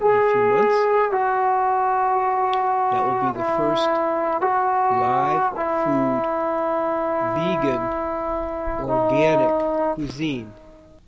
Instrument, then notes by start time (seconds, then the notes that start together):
trombone
0.00 G#4
1.11 F#4
3.34 E4
4.41 F#4
5.56 E4
8.87 D#4